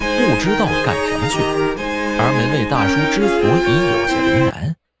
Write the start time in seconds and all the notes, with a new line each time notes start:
0.00 G#3 D#4 C5 G#5
0.41 D#3 A#4 G5
0.65 G#4 C5 G#5
0.87 D#4 C#5 A#5
1.08 D#5
1.21 F5
1.32 D#3 G4 D#5
1.55 A#4
1.76 G#3 D#4 C5 G#5
2.74 C#4 A#4 G5
2.98 D#4
3.18 F4 G#4 F5
3.40 C4 G5
3.63 A#3 C#5
4.07 C4 E4 C5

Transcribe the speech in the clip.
不知道干什么去了。而门卫大叔之所以有些为难，